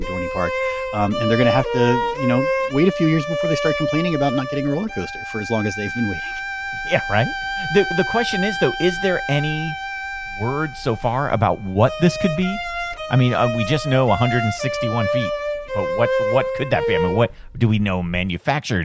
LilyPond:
\new Staff \with { instrumentName = "violin" } { \time 4/4 \tempo 4 = 111 c''2 d''4 ais'4 | c''4 d''2.~ | d''4 g''2.~ | g''1~ |
g''1~ | g''2 dis''4 f''4 | dis''2 f''4 d''4~ | d''4 c''2 ais'4 | }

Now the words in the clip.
Dorney Park, um, and they're going to have to, you know, wait a few years before they start complaining about not getting a roller coaster for as long as they've been waiting. Yeah, right. the The question is though, is there any word so far about what this could be? I mean, uh, we just know 161 feet, but what what could that be? I mean, what do we know? Manufacturer?